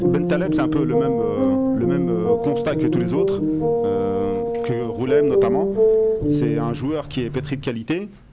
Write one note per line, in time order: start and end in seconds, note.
0.00 0.44 F3
0.44 0.89 D#3
0.91 1.36 A#3
1.36 1.81 C4
1.81 2.24 F3
2.24 2.69 A#3
2.71 2.91 D#3
2.91 3.13 F3
3.15 3.37 G3
3.37 3.59 D#3
3.59 5.06 A#3
5.07 5.29 A3
5.30 5.75 G3
5.75 6.20 A3
6.21 6.66 D3